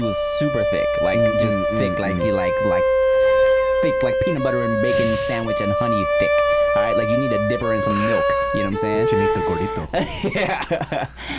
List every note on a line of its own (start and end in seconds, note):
0.00 2.18 D5
2.18 4.36 C5
4.37 5.46 C#5
5.46 7.62 D5
7.62 8.71 C#5
8.72 9.81 A4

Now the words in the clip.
was super thick, like just thick, like you like like thick, like peanut butter and bacon sandwich and honey thick. All right, like you need a dipper and some milk. You know what I'm saying? Chinito Gordito. yeah.